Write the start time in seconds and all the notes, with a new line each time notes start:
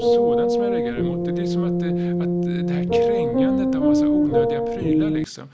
0.00 A#3
0.97 F3
2.89 A#3
3.33 C4
3.80 D4
4.32 A#3
4.81 D#3